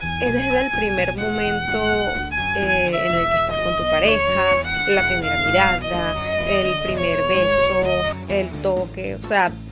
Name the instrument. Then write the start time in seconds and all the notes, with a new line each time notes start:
violin
0.00 G#5
1.17 F#5
2.30 G#5
2.92 E5
3.49 D#5
4.08 C#5
4.64 F#5
5.22 F5
5.81 D#5
6.96 C#5
7.84 D#5